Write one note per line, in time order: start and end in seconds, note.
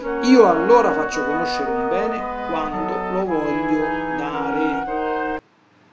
0.00 1.09 A#3
0.00 1.07 C#4
0.00 2.19 F#4
0.00 1.09 C#5
1.09 1.64 B3
1.09 3.26 B3
1.09 3.23 D#5
1.64 2.16 A#3
2.16 2.69 G#3
2.16 2.71 B4
2.71 3.26 F#3
2.71 3.25 A4
3.25 4.85 E3
3.25 3.78 E4
3.25 4.32 G#4
3.25 4.30 G#5
3.78 4.31 D#4
4.30 4.84 C#4
4.30 4.85 A#4
4.30 5.37 F#5
4.85 5.39 D#3
4.85 5.39 D#4
4.85 5.39 C5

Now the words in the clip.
io allora faccio conoscere un bene quando lo voglio dare.